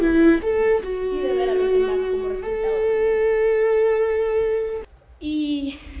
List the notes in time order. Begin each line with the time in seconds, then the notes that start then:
0.00 E4
0.42 A4
0.83 F#4
2.42 A4